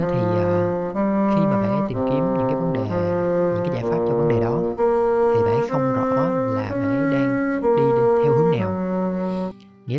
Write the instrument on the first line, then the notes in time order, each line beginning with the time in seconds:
bassoon
0.00 F3
0.93 G3
1.93 C3
2.88 F3
3.80 A#2
4.76 A#3
5.68 C4
6.68 C#4
7.61 A#3
8.57 F#3